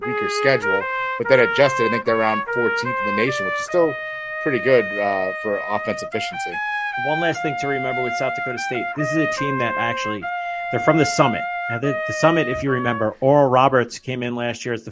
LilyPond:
\new Staff \with { instrumentName = "trumpet" } { \time 4/4 \tempo 4 = 147 gis'4. ais'8 c''4 ais'4 | c''4 cis''4 ais'4 c''4 | d''4 dis''2.~ | dis''2. f''8 g''8 |
gis''4 g''4 f''2~ | f''4 g''8 f''8 dis''4 c''4~ | c''4 f''2.~ | f''4 dis''2 cis''4 | }